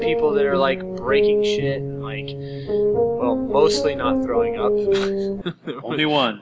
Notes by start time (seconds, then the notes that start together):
0.00 A#3
0.26 G#3
0.49 F#3
1.08 G#3
1.58 C#3
2.67 G#3
2.95 A#3
3.21 C4
3.48 G#3
3.73 C#4
4.02 C4
4.33 A#3
4.57 G#3
4.84 G3